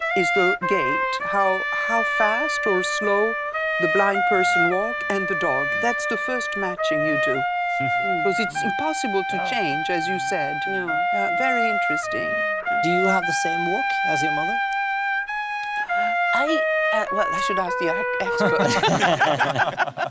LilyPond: \new Staff \with { instrumentName = "trumpet" } { \time 4/4 \tempo 4 = 102 f''4 c''4 d''2~ | d''2 dis''4 f''4 | d''2.~ d''8 dis''8~ | dis''8 f''2 g''4.~ |
g''2~ g''8 f''4.~ | f''8 dis''4 f''4 g''4.~ | g''2 gis''4 f''4 | dis''4 cis''4 b'4 ais'4 | }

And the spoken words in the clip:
is the gait, how how fast or slow the blind person walk and the dog. That's the first matching you do. Because it's impossible to change, as you said. Yeah. Uh, very interesting. Do you have the same walk as your mother? I uh, well, I should ask the expert.